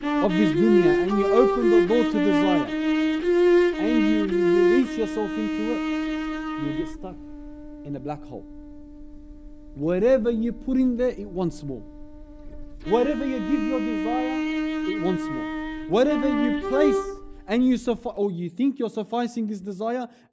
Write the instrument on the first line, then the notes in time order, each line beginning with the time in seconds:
viola
0.02 D4
0.29 D#4
0.53 F4
1.09 G4
1.61 F4
1.88 D#4
2.13 D4
2.67 D#4
3.22 F4
3.72 D#4
4.29 F4
4.84 D#4
6.94 D4
12.84 D#4
16.08 D4
16.61 G4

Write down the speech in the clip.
of this dunya and you open the door to desire and you release yourself into it, you'll get stuck in a black hole. Whatever you put in there, it wants more. Whatever you give your desire, it wants more. Whatever you place and you suffi- or you think you're sufficing this desire,